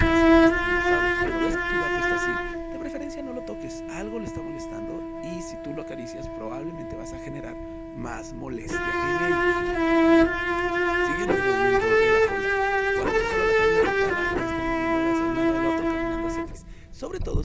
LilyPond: \new Staff \with { instrumentName = "cello" } { \time 4/4 \tempo 4 = 117 e'4 f'4. e'8 f'4~ | f'4 e'2.~ | e'1~ | e'1~ |
e'4 f'2 e'4 | f'2 g'4 a'4 | g'4. a'16 ais'16 a'4 g'8 f'8 | e'1 | }